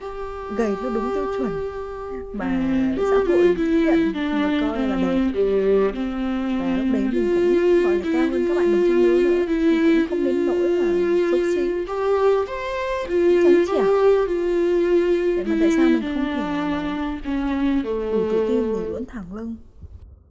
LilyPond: \new Staff \with { instrumentName = "viola" } { \time 4/4 \tempo 4 = 101 g'1 | c'4 g'8 f'8 e'4 d'4 | c'4 g4 c'2 | f'4. e'8 f'2 |
e'4 f'2. | g'4 c''4 f'4 g'4 | f'2 e'4 d'4~ | d'4 cis'4 a2 | }